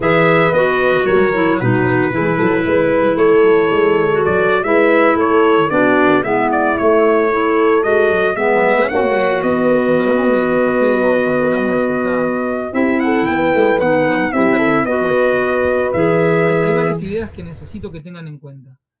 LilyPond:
<<
  \new Staff \with { instrumentName = "trumpet" } { \time 4/4 \tempo 4 = 113 e''4 dis''4 cis''4 b'4~ | b'2 cis''2 | d''8. e''4 cis''4 d''4 e''16~ | e''16 d''8 cis''2 dis''4 e''16~ |
e''8. fis''4 dis''2~ dis''16~ | dis''1 | e''8 fis''8 g''4 fis''4 e''4 | dis''2 e''2 | }
  \new Staff \with { instrumentName = "horn" } { \time 4/4 b'2 ais'4 fis'4 | gis'8 a'8 b'4 a'2~ | a'8. b'4 a'4 fis'4 e'16~ | e'4.~ e'16 a'2 b'16~ |
b'8. cis''4 b'2~ b'16~ | b'1 | g'8 a'8 b'2 g'8 a'8 | b'1 | }
  \new Staff \with { instrumentName = "clarinet" } { \time 4/4 gis'4 fis'4. e'8 dis'4 | e'2.~ e'8. fis'16~ | fis'8. e'2 d'4 b16~ | b8. a4 e'4 fis'4 b16~ |
b8. fis'2.~ fis'16~ | fis'1 | e'2 dis'4 e'4 | fis'2 gis'2 | }
  \new Staff \with { instrumentName = "tuba" } { \time 4/4 e4 b4 fis4 b,4 | e8 fis8 gis4 a4 gis4 | fis8. gis4 a4 b4 gis16~ | gis8. a2 gis8 fis8 gis16~ |
gis8. ais4 b2~ b16~ | b1 | c'4 b8 a8 b4 c'4 | b2 e2 | }
>>